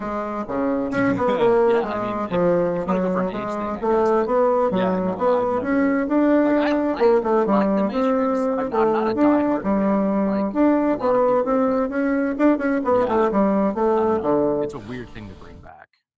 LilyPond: \new Staff \with { instrumentName = "bassoon" } { \time 4/4 \tempo 4 = 131 gis4 cis4 cis'8 b8 ais4 | gis4 f4~ f16 fis4 gis8.~ | gis16 a4 b4 fis4 b8.~ | b16 cis'4 d'2 ais8 a16~ |
a16 g4 c'4.~ c'16 a4 | d'4 g2 d'4 | b4 c'4 cis'4 d'8 cis'8 | b8 a8 g4 a4 d4 | }